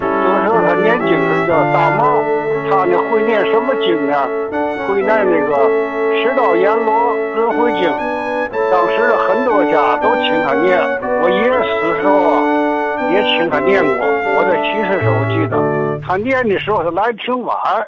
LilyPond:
<<
  \new Staff \with { instrumentName = "trumpet" } { \time 4/4 \tempo 4 = 120 a'4 d''4 e''4 f''4 | e''1~ | e''4 fis''4 e''8 d''8 e''4~ | e''2. fis''4 |
gis''4 a''2 fis''4 | g''4 fis''4 d''4 e''4 | fis''2 g''4 e''4 | f''4 e''2 d''4 | }
  \new Staff \with { instrumentName = "horn" } { \time 4/4 e'4 a'4 g'4 f'4 | a'1~ | a'2 gis'4 a'4~ | a'1 |
b'4 cis''2 a'4 | b'4 cis''4 b'4 a'4~ | a'2 b'4 g'4 | a'2~ a'8 g'8 fis'4 | }
  \new Staff \with { instrumentName = "trombone" } { \time 4/4 cis'4 d'4 cis'4 d'4~ | d'4 cis'2.~ | cis'4 d'8 cis'8 d'4 cis'4~ | cis'2. d'4~ |
d'4 e'2 d'4~ | d'4 cis'4 fis'4 e'4 | d'2. c'4 | cis'8 d'4. cis'4 a4 | }
  \new Staff \with { instrumentName = "tuba" } { \time 4/4 g4 f4 e4 d4 | a1~ | a4 d'8 cis'8 b4 a4~ | a2. d'8 cis'8 |
b4 a2 d'4 | b4 ais4 b4 cis'4 | d'2 b4 c'8 ais8 | a8 g8 a4 a,4 d4 | }
>>